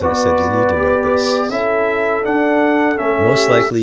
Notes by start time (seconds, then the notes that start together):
0.00 B3 F#4 B4 D5
0.75 G4
1.49 C#4 E4 A4 E5
2.22 D4 F#5
2.95 A3 C#4 E5
3.33 G4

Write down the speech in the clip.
and I said, "You need to know this. Most likely,